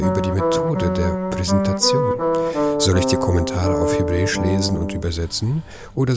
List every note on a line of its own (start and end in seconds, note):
0.00 0.36 F#3
0.36 0.72 E3
0.73 1.44 F#3
1.46 1.80 G3
1.80 2.16 B3
2.17 2.52 E3
2.52 2.88 D3
2.89 3.60 C3
3.60 4.31 D3
4.31 5.03 G2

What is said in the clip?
über die Methode der Präsentation. Soll ich die Kommentare auf Hebräisch lesen und übersetzen oder